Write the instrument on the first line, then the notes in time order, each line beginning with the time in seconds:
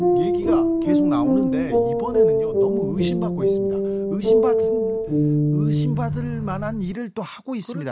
tuba
0.00 F4
0.45 E4
0.85 D4
1.24 C4
1.70 A#3
2.12 A3
2.53 G3
2.98 F3
3.38 G3
4.23 A3
5.08 D3